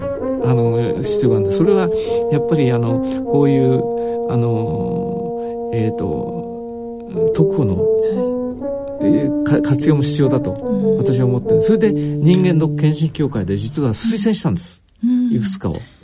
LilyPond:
\new Staff \with { instrumentName = "tuba" } { \time 4/4 \tempo 4 = 147 cis'8 c'8 ais4. gis8 g4 | a4 ais2 c'4 | ais1~ | ais1~ |
ais4. a8 g4 a4 | b4 cis'4 d'2 | d4 d'8 cis'8 b8 a8 g4 | a4 d2. | }